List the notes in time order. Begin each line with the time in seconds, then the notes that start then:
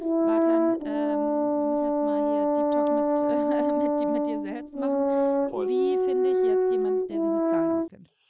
0.00 E4
0.80 D4
4.73 C#4
5.53 F#4
7.09 E4